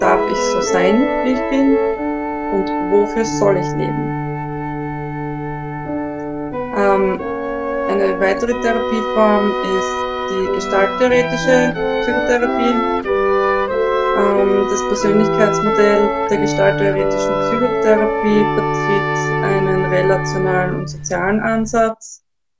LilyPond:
<<
  \new Staff \with { instrumentName = "oboe" } { \time 4/4 \tempo 4 = 92 e''2. fis''4~ | fis''1~ | fis''1~ | fis''4 dis''2. |
e''4 g''4 fis''4 e''4 | d''4 e''4 dis''4 e''4~ | e''4 fis''4 e''4. d''8~ | d''1 | }
  \new Staff \with { instrumentName = "flute" } { \time 4/4 b'4 a'2.~ | a'1~ | a'2 b'4 cis''4~ | cis''4 b'2.~ |
b'2 a'4 g'8 a'8 | b'4 c''4 b'2 | a'2 b'4 a'4~ | a'1 | }
  \new Staff \with { instrumentName = "horn" } { \time 4/4 e'8 b8 cis'8 d'8 e'8 cis'8 d'4~ | d'1~ | d'2. cis'4~ | cis'4 fis'2. |
b4 e'8 d'8 c'8 d'8 e'8 f'8 | g'4 fis'2 g'4 | cis'4 d'2 cis'4 | fis'1 | }
  \new Staff \with { instrumentName = "tuba" } { \time 4/4 gis4 a8 b8 cis'8 a8 d'4~ | d'4 d2.~ | d4 d'4 b4 ais4~ | ais4 b2. |
g8 fis8 e4 a8 b8 c'4 | g4 a4 b4 e4 | a4 d4 g4 a4 | d1 | }
>>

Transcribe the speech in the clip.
Darf ich so sein, wie ich bin? Und wofür soll ich leben? Ähm, eine weitere Therapieform ist die gestalttheoretische Psychotherapie. Ähm, das Persönlichkeitsmodell der gestalttheoretischen Psychotherapie vertritt einen relationalen und sozialen Ansatz.